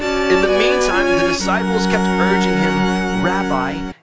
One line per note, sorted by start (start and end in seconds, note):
0.00 0.47 C#4
0.00 0.91 F#4
0.00 0.93 D5
0.00 0.46 A5
0.47 0.93 B3
0.47 1.39 G#5
0.91 1.39 C#4
0.91 1.37 F4
0.91 1.39 C#5
1.39 3.92 F#3
1.39 3.92 C#4
1.39 3.92 A#4
1.39 3.92 F#5